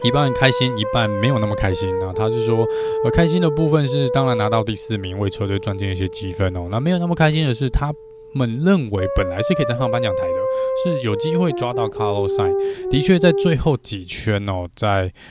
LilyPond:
\new Staff \with { instrumentName = "horn" } { \time 4/4 \tempo 4 = 141 b'2 c''2 | ais'4 a'2.~ | a'4 b'2 a'4~ | a'1~ |
a'1~ | a'4 cis''4 d''4 c''4~ | c''2 ais'4 f'8 g'8 | gis'8 g'4. fis'4 g'4 | }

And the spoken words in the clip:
一半开心，一半没有那么开心。那他是说，呃，开心的部分是当然拿到第四名，为车队赚进一些积分哦。那没有那么开心的是他。们认为本来是可以站上颁奖台的，是有机会抓到 Carlos Sain。的确，在最后几圈哦，在